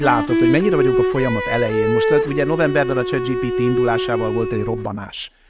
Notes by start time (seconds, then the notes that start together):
0.01 D4
0.28 E4
0.60 F#4
1.15 B4
1.69 A4
2.28 F#4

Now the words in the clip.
látod, hogy mennyire vagyunk a folyamat elején? Most ugye novemberben a ChatGPT indulásával volt egy robbanás,